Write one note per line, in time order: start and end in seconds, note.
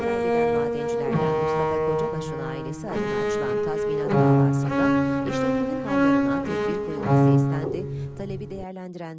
0.00 1.13 A#3
1.13 2.90 D#3
2.94 4.12 G#3
4.12 4.68 C#3
4.68 5.27 C#4
5.28 5.86 C4
5.86 6.45 C#4
6.45 7.04 G#3
7.05 7.64 C#3